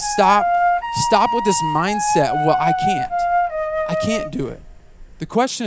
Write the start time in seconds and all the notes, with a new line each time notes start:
0.00 G#5
0.38 F5
0.80 A#5
1.85 G#5
2.25 F#5
3.09 F5
3.49 D#5